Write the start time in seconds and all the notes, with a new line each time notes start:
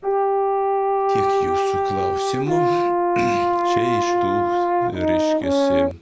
0.02 G4
2.46 F4
4.93 D#4
5.41 C#4